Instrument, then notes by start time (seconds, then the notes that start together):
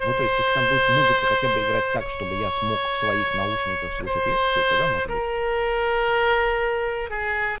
oboe
0.00 C5
1.99 C#5
4.06 C5
5.08 A#4
7.10 G#4